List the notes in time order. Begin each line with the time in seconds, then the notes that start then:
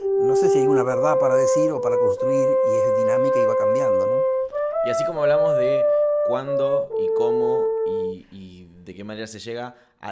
0.00 G4
0.88 C5
1.74 B4
2.17 C5
4.51 D5
4.72 E5
5.15 D5
6.44 C#5
6.90 A4